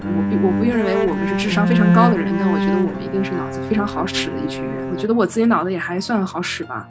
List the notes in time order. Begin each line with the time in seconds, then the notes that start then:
0.00 G2
0.72 A3
1.09 G3
1.50 F3
2.15 G3
2.92 C3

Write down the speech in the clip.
我不我不认为我们是智商非常高的人，但我觉得我们一定是脑子非常好使的一群人。我觉得我自己脑子也还算好使吧。